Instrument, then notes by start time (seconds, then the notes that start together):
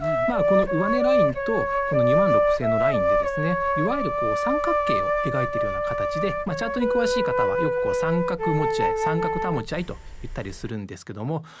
flute
0.00 E5
0.32 D5
0.66 C#5
0.98 D5
1.34 C#5
1.93 D5
2.61 E5
2.92 D5
3.23 C#5
3.88 D5
6.48 C#5
6.78 B4
8.38 A4